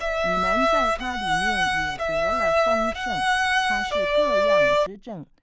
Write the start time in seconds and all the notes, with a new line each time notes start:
0.00 E5
0.99 F#5
1.99 E5
2.94 F#5
3.91 D5